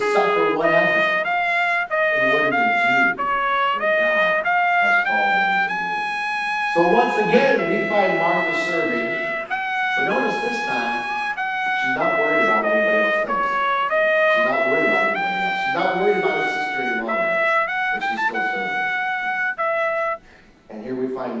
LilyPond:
\new Staff \with { instrumentName = "trumpet" } { \time 4/4 \tempo 4 = 95 gis'4 dis''4 f''4 dis''4 | f''4 cis''4 dis''4 f''4 | g''4 gis''2. | e''2. fis''4 |
gis''2 fis''4 e''4 | dis''4 cis''4 dis''4 e''4 | g''4 fis''2 e''4 | fis''8 g''16 a''16 fis''2 e''4 | }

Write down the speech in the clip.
suffer whatever in order to do what God has called them to do. So once again, we find Martha serving, but notice this time, she's not worried about what anybody else thinks. She's not worried about anybody else. She's not worried about her sister any longer, but she's still serving. And here we find